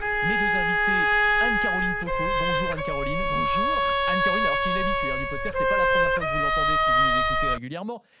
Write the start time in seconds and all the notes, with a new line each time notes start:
0.00 G#4
2.06 C5
2.76 C#5
5.53 C5
6.20 D#5